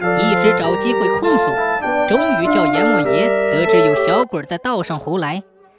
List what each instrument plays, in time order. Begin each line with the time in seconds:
0.00 tuba F3, trombone A4, horn D5, trumpet F5
0.32 horn C5
0.61 tuba G3, trombone G4, horn A#4, trumpet A#5
1.21 tuba A3, trombone F4, horn F5, trumpet A5
1.56 trombone E4
1.79 tuba B3, trombone D4, horn D5, trumpet G5
2.11 tuba C#4, trombone E4, horn E5
2.43 tuba D4, trombone F4, trumpet F5
2.73 trombone A4, horn D5
3.03 tuba G3, trombone A#4, trumpet E5
3.64 tuba A3, trombone A4, horn C#5
3.94 trombone G4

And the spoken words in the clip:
一直找机会控诉。终于叫阎王爷得知有小鬼在道上胡来，